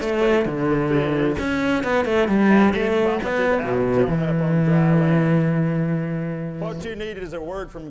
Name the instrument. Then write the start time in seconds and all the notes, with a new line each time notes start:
cello
0.00 A3
0.45 D3
1.38 C#4
1.83 B3
2.05 A3
2.27 G3
2.73 A3
3.23 B3
3.63 B2
4.07 E3